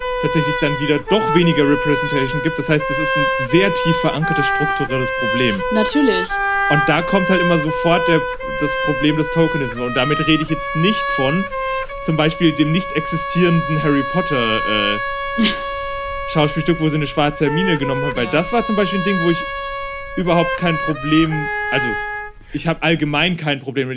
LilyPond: \new Staff \with { instrumentName = "oboe" } { \time 4/4 \tempo 4 = 86 b'4. a'8 b'2 | c''4 b'4 g'4 c''4 | b'8 a'8 g'4 c''4 b'4 | c''4 b'4 dis''4 cis''4~ |
cis''8 c''8 cis''2.~ | cis''1~ | cis''4 a'8 b'8 cis''2~ | cis''4 c''8 cis''8 dis''8 gis'4. | }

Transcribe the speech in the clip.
tatsächlich dann wieder doch weniger Representation gibt. Das heißt, das ist ein sehr tief verankertes strukturelles Problem. Natürlich. Und da kommt halt immer sofort der, das Problem des Tokenismus. Und damit rede ich jetzt nicht von zum Beispiel dem nicht existierenden Harry Potter äh, Schauspielstück, wo sie eine schwarze Hermine genommen haben, weil Ja. das war zum Beispiel ein Ding, wo ich überhaupt kein Problem, also ich habe allgemein kein Problem mit.